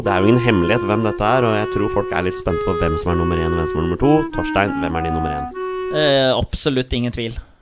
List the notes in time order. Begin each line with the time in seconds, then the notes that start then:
0.03 F4
1.21 F#4
2.45 G#4
3.04 F#4
3.99 E4
4.29 D#4
4.62 C#4
4.91 B3
5.51 F#4